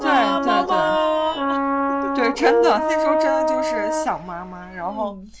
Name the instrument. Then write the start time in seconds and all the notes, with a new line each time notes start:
trombone
0.00 C#4
0.68 D#4
1.35 C#4
2.40 A#3
2.74 D#4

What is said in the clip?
对啊对妈妈。对，真的那时候真的就是想妈妈，然后